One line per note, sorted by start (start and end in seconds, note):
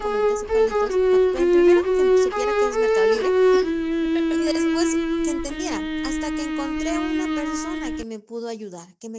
0.00 0.46 G#4
0.48 0.70 A4
0.70 0.89 G#4
0.89 1.34 F#4
1.37 1.83 F4
1.83 2.29 F#4
2.31 2.73 G#4
2.73 3.19 A4
3.21 3.62 F#4
3.62 5.46 E4
5.50 8.02 D#4